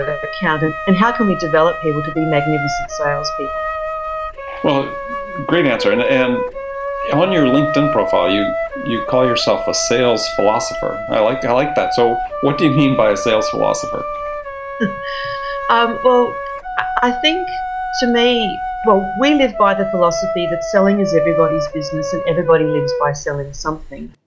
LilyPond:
\new Staff \with { instrumentName = "flute" } { \time 4/4 \tempo 4 = 83 dis''2. f''4 | dis''2 cis''2 | b'4 cis''4 dis''4 e''4 | cis''8 d''8 e''2. |
fis''4 d''2. | cis''2. fis''4~ | fis''2. e''4~ | e''4 d''4 cis''4 b'4 | }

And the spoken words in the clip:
account, and, and how can we develop people to be magnificent salespeople? Well, great answer. And, and on your LinkedIn profile, you you call yourself a sales philosopher. I like I like that. So, what do you mean by a sales philosopher? um, well, I think to me, well, we live by the philosophy that selling is everybody's business, and everybody lives by selling something.